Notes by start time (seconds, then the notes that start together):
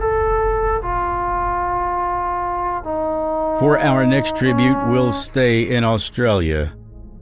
0.00 A4
0.82 F4
2.83 D#4
4.44 C#4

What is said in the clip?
For our next tribute, we'll stay in Australia